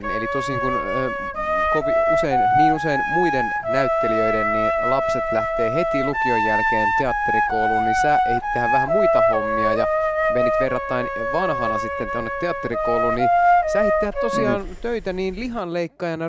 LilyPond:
\new Staff \with { instrumentName = "flute" } { \time 4/4 \tempo 4 = 132 cis''2. dis''4 | e''4 fis''4 gis''2 | e''1~ | e''4. a''2 gis''8~ |
gis''8 fis''2 gis''4 e''8~ | e''8 cis''4 dis''2 cis''8~ | cis''1 | dis''4 f''4 dis''4 cis''4 | }